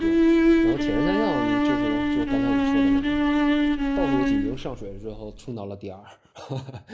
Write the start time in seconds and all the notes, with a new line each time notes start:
0.00 E4
0.77 D4
2.27 C#4
3.02 D4
3.77 C#4